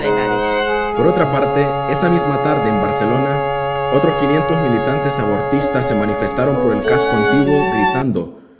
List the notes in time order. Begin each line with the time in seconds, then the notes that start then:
0.00 G#3 D#4 C5 F#5
0.64 G#4
0.93 C#5 F5
1.22 C#3
5.58 C#4
6.54 B3
6.82 A3 C#4 F#5
7.13 G#3
7.43 F#3 F#4 A5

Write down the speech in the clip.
de Henares. Por otra parte, esa misma tarde en Barcelona, otros 500 militantes abortistas se manifestaron por el casco antiguo gritando